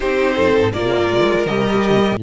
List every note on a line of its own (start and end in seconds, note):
0.00 0.72 C4
0.00 0.71 D#4
0.00 0.35 G4
0.00 0.71 C5
0.35 0.72 A4
0.72 1.09 A#3
0.72 1.47 F4
0.72 2.17 A#4
0.72 1.46 D5
1.09 1.46 G#3
1.46 2.17 G3
1.46 2.17 G4
1.46 2.17 D#5